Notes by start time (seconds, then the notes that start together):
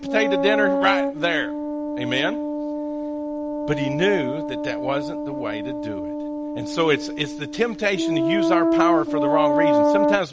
0.00 C#4
1.13 D4
7.93 E4
9.06 D4